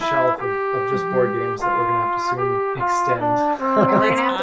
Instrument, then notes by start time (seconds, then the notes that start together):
trombone
0.00 E4
0.39 G4
1.61 F4
2.37 G4
2.79 F4
3.19 D4
3.58 C4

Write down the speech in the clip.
shelf of, of just Mhm. board games that we're gonna have to soon extend. we're gonna have